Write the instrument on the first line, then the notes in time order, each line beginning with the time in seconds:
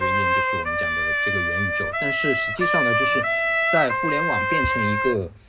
trumpet
0.00 C5
0.65 D5
1.92 E5
2.60 D5
3.23 E5
3.89 C5